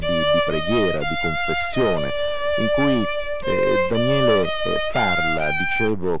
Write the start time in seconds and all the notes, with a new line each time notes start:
0.02 D5
0.50 D#5
1.01 F5
1.73 D#5
1.96 D5
3.42 C5
3.94 D5
4.43 D#5
4.93 F5
5.39 G5